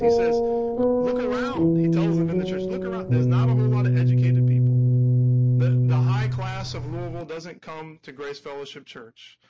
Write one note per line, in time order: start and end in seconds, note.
0.00 0.77 A#3
0.77 1.54 B3
1.55 2.31 E3
2.31 3.09 F#3
3.09 6.20 B2